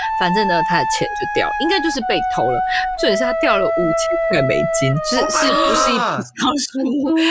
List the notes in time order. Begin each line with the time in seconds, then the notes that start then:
0.00 A5
0.97 G#5
1.99 F#5
2.97 E5
4.94 D#5